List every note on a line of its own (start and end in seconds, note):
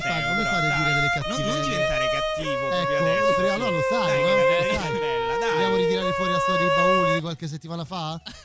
0.00 1.20 F5
1.21 2.41 D#5
2.43 3.59 C#5
3.59 4.79 C5
4.81 6.00 A#4
6.00 7.19 C#5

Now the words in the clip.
fa- non mi però, fare dai. dire delle Non- Non, cattiverie. diventare cattivo proprio Ecco, adesso. perché allora lo sai, dai, no? che la vita sai. è bella, dai. Vogliamo ritirare fuori la storia dei bauli di qualche settimana fa?